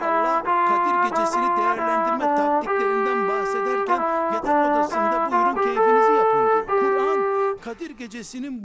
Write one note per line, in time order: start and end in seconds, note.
0.00 0.44 E4
0.45 1.11 F4
1.11 1.32 E4
1.32 1.76 F4
1.77 2.20 E4
2.20 2.64 D4
2.66 3.88 G4
3.88 3.98 F4
3.98 4.43 E4
4.45 4.89 D4
4.90 5.31 E4
5.31 5.53 F4
5.55 5.75 G4
5.75 6.64 A4
6.68 7.57 G4